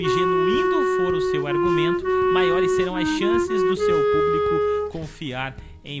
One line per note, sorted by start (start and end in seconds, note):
0.00 1.44 F#4
1.46 2.01 F4
2.01 2.87 F#4
2.90 3.18 D#4
3.18 3.45 F4
3.45 3.74 F#4
3.76 4.91 G#4